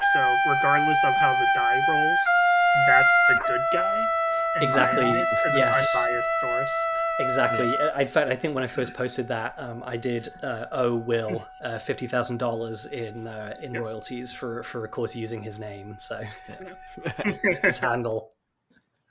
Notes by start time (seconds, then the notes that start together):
0.00 G5
2.25 F5
3.43 E5
7.92 F#5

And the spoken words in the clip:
So regardless of how the die rolls, that's the good guy. Exactly. Eyes, yes. an unbiased source. Exactly. Yeah. In fact, I think when I first posted that, um, I did uh, owe Will uh, fifty thousand dollars in uh, in yes. royalties for for of course using his name. So yeah. his handle.